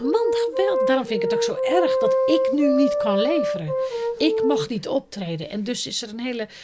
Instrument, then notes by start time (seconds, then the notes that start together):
horn
0.00 A#4
0.52 C5
1.05 A#4
1.53 C5
2.57 D5
3.66 C5
3.90 A#4
4.17 A4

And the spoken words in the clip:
Man, geweldig. Daarom vind ik het ook zo erg dat ik nu niet kan leveren. Ik mag niet optreden. En dus is er een hele...